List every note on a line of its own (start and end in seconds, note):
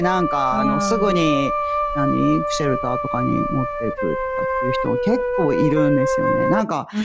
0.00 3.97 D5
3.97 4.84 C5
4.84 5.73 B4
5.74 6.61 C5